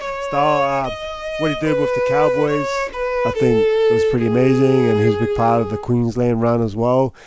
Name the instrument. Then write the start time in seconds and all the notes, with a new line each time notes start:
violin
0.00 C#5
0.84 D#5
1.66 B4
2.47 C#5
2.93 B4
3.34 A4
4.18 G#4